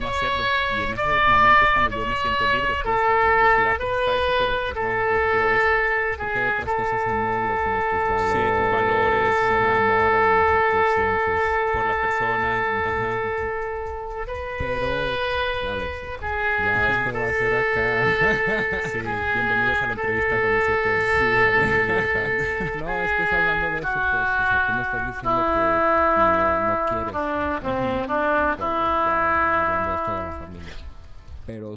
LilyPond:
\new Staff \with { instrumentName = "oboe" } { \time 4/4 \tempo 4 = 63 cis''4 d''4 cis''4 a'4 | b'4 a'4. gis'8 a'4~ | a'1~ | a'2. b'4~ |
b'4 gis'4 a'2 | gis'4 a'2. | gis'4 fis'4. e'4.~ | e'8 d'8 c'8 d'8 e'2 | }